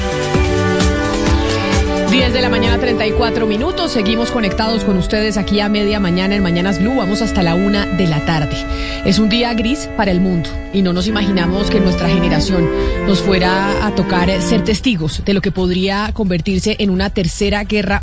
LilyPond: <<
  \new Staff \with { instrumentName = "violin" } { \time 4/4 \tempo 4 = 130 d''2. cis''4 | d''8 cis''8 b'4 a'2 | d''2 e''2~ | e''1~ |
e''1~ | e''1~ | e''4 d''2 c''4~ | c''4 d''8 c''8 ais'2 | }
  \new Staff \with { instrumentName = "violin" } { \time 4/4 b'4 a'4 b'4 a'4~ | a'4. g'4. fis'4~ | fis'2 b'4 a'4~ | a'1~ |
a'1~ | a'1 | e'4 a'4 g'8 d'8 e'4 | f'2~ f'8 e'8 f'4 | }
  \new Staff \with { instrumentName = "viola" } { \time 4/4 fis'2 e'2 | d'1~ | d'2. cis'4~ | cis'1~ |
cis'1~ | cis'1 | c'2 b4 g4 | a2 ais8 c'8 d'4 | }
  \new Staff \with { instrumentName = "cello" } { \time 4/4 b4 fis4 gis4 a8 g8 | fis4 g4 d2 | b,4 b8 a8 g4 a4~ | a1~ |
a1~ | a1 | g4 f4 g4 c4 | f8 e8 d4 g4 f4 | }
>>